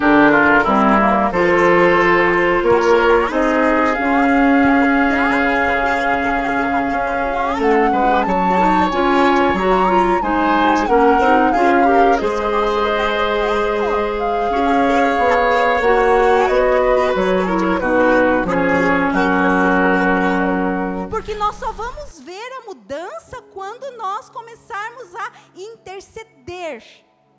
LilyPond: <<
  \new Staff \with { instrumentName = "flute" } { \time 4/4 \tempo 4 = 91 ais'2 c''2 | cis''4 dis''4 f''2~ | f''2.~ f''8 fis''8~ | fis''8 a''4 gis''4 ais''4 gis''8~ |
gis''8 fis''4 f''4 dis''4.~ | dis''4. f''2~ f''8 | fis''4 dis''4 cis''4 b'4 | cis''4 ais'2. | }
  \new Staff \with { instrumentName = "oboe" } { \time 4/4 g'8 f'8 e'4 a'2 | ais'4 gis'2.~ | gis'2.~ gis'8 a'8 | b'8 cis''2. c''8~ |
c''8 ais'4 gis'8 ais'8 c''4.~ | c''2 cis''2~ | cis''4. b'4 ais'8 fis'4 | gis'4 fis'2. | }
  \new Staff \with { instrumentName = "clarinet" } { \time 4/4 d'4 c'8 ais8 f'2~ | f'4 dis'4 cis'2~ | cis'1~ | cis'4 dis'8 f'4 fis'8 f'8 dis'8~ |
dis'8 cis'8 dis'8 f'8 g'8 gis'4.~ | gis'1 | fis'2~ fis'8 e'8 dis'4 | cis'1 | }
  \new Staff \with { instrumentName = "bassoon" } { \time 4/4 d4 g4 f2 | ais4 c'4 cis'2 | cis2~ cis8 cis'4 a8 | gis8 fis4 cis'4 fis4 gis8~ |
gis8 ais8 c'8 cis'4 gis4.~ | gis2 cis'4 b4 | ais4 b4 fis4 b,4 | f4 fis2. | }
>>